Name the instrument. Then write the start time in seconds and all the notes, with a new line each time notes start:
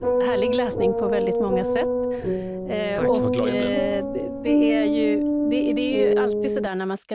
tuba
0.02 B3
0.77 A#3
1.48 B3
2.24 F#3
2.99 B3
3.72 C#4
4.45 D4
5.92 G#3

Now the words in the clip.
härlig läsning på väldigt många sätt. Eh, Tack, och, vad glad jag blev. Eh, det, det, är ju, det, det, är ju alltid så där när man ska